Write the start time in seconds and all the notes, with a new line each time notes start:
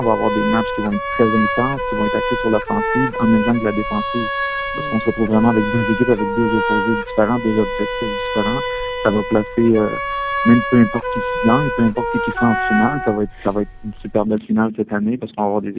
0.00 B4
0.91 C#5
1.76 B4
2.66 A4
3.12 B4
3.53 C#5
5.31 B4
6.16 A#4
7.06 B4
9.73 C#5
11.02 B4
11.95 A#4
12.34 F#4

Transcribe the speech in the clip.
On va avoir des matchs qui vont être très intenses, qui vont être axés sur l'offensive en même temps que la défensive. Parce qu'on se retrouve vraiment avec deux équipes avec deux opposés différents, deux objectifs différents. Ça va placer, euh, même peu importe qui s'y gagne, peu importe qui, qui sera en finale, ça va être ça va être une super belle finale cette année parce qu'on va avoir des